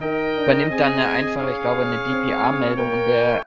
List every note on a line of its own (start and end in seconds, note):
0.00 0.34 D#4
0.00 0.70 A#4
0.00 1.38 D#5
0.00 0.69 G5
0.35 0.68 D4
0.68 1.37 C4
0.68 2.75 G#4
0.68 1.38 G#5
1.38 2.08 C#4
1.38 3.43 C#5
1.38 2.76 F5
2.08 2.77 C4
2.75 3.43 A#3
2.75 3.43 A#4
2.75 3.43 G5